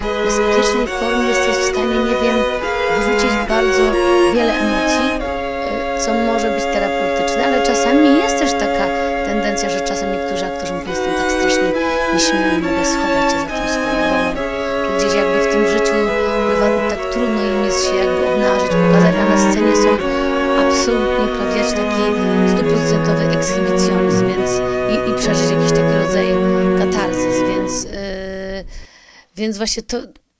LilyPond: <<
  \new Staff \with { instrumentName = "violin" } { \time 4/4 \tempo 4 = 69 dis''4 fis''4 dis''4 f''4 | fis''8 ais''8 gis''4 f''2~ | f''1~ | f''8 fis''4 gis''4 a''4 gis''8~ |
gis''8 e''2.~ e''8~ | e''8 dis''4 cis''4 b'8 cis''4 | dis''2 cis''2 | dis''4 cis''2 b'4 | }
  \new Staff \with { instrumentName = "violin" } { \time 4/4 b'4 cis''4 b'2 | cis''4 dis''4 cis''2~ | cis''1~ | cis''8 b'2 cis''4 dis''8~ |
dis''8 cis''2 b'4 cis''8~ | cis''4 b'4 ais'8 gis'8 fis'4~ | fis'4 gis'2 fis'4~ | fis'4 gis'4 fis'2 | }
  \new Staff \with { instrumentName = "viola" } { \time 4/4 gis'4 fis'2 gis'4 | fis'8 f'8 dis'4 gis'2~ | gis'1~ | gis'8 fis'4 e'2 dis'8~ |
dis'8 gis'2. fis'8~ | fis'4. gis'8 dis'4 cis'4 | b2. ais4 | b2 ais4 dis'4 | }
  \new Staff \with { instrumentName = "cello" } { \time 4/4 gis4 ais4 b4 ais8 gis8 | ais4 c'4 cis'2~ | cis'1~ | cis'8 dis'4 e'8 dis'8 cis'4 c'8~ |
c'8 cis'2 gis4 ais8~ | ais8 b4 f8 g8 gis8 ais4 | b8 ais8 gis8 fis8 e4 fis4 | b,4 e4 fis4 b,4 | }
>>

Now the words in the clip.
bezpiecznej formie jesteś w stanie, nie wiem, wyrzucić bardzo wiele emocji, e, co może być terapeutyczne, ale czasami jest też taka tendencja, że czasem niektórzy aktorzy mówią, jestem tak strasznie nieśmiały, mogę schować się za tą swoją rolą, że gdzieś jakby w tym życiu prywatnym tak trudno im jest się jakby obnażyć, pokazać, a na scenie są absolutnie uprawiać taki stuprocentowy ekshibicjonizm, mhm. więc i, i przeżyć jakiś taki rodzaj katarzis, więc... Yy, więc właśnie to,